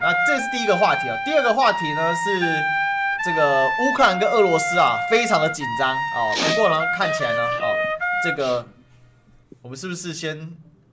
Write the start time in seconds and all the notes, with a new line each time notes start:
0.00 F5
0.37 G5
1.60 A#5
2.40 G5
3.18 A5
3.97 F5
5.59 A#5
6.41 D#5
6.79 F5
7.01 D#5
7.19 D5
7.59 D#5
7.99 F5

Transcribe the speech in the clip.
那这是第一个话题哦。第二个话题呢是这个乌克兰跟俄罗斯啊，非常的紧张哦。不过呢，看起来呢，哦，这个我们是不是先